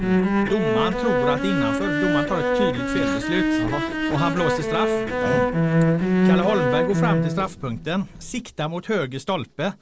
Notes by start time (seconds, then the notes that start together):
0.00 F#3
0.23 G3
0.48 A3
0.92 B3
1.37 C#4
1.81 D4
2.28 B3
2.76 C#4
3.21 D#4
3.70 E4
3.91 D#4
4.14 C#4
4.37 B3
4.61 A3
5.10 B3
5.53 E3
6.00 F#3
6.43 B3
6.92 E3